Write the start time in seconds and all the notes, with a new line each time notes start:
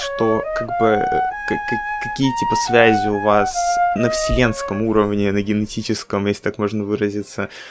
0.00 C#5
0.43 D#5
0.68 F5
0.88 F#5
1.30 G#5
2.22 A#5
2.66 F#5
3.12 G#5
3.30 F#5
3.53 F5
3.96 D#5
4.42 C#5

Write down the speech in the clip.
что как бы как, какие типа связи у вас на вселенском уровне, на генетическом, если так можно выразиться,